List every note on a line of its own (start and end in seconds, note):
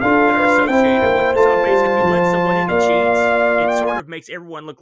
0.00 0.67 D4
0.00 0.69 F4
0.00 0.35 A4
0.00 0.67 F5
0.36 0.66 B4
0.66 1.01 C4
0.66 1.36 E4
0.66 2.66 C5
0.66 1.34 G5
1.01 1.34 A#3
1.34 1.66 A3
1.34 4.00 F4
1.34 2.68 A5
1.66 1.99 G3
2.02 2.68 F3
2.68 4.00 A#3
2.68 4.00 D5
2.68 3.67 F5
3.67 3.84 G5
3.86 4.00 G#5